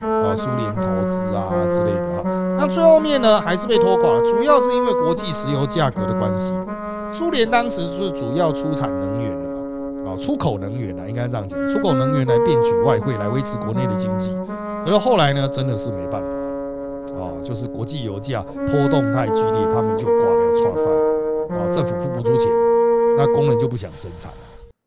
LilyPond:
\new Staff \with { instrumentName = "bassoon" } { \time 4/4 \tempo 4 = 81 a8 gis8 fis4 f4 fis4 | gis4 ais4 b4 gis4 | fis4 gis4 cis2~ | cis2.~ cis8 cis'8 |
c'8 ais4 gis4 fis4 gis8~ | gis8 cis2.~ cis8~ | cis4 cis'4 a4 ais4 | dis4 f4 ais2 | }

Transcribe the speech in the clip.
啊苏联投资啊之类的哈。那最后面呢，还是被拖垮了，主要是因为国际石油价格的关系。苏联当时是主要出产能源的嘛。啊，出口能源啊，应该这样讲，出口能源来变取外汇，来维持国内的经济。可是后来呢，真的是没办法了啊，就是国际油价波动太剧烈，他们就挂了要差赛啊，政府付不出钱，那工人就不想生产了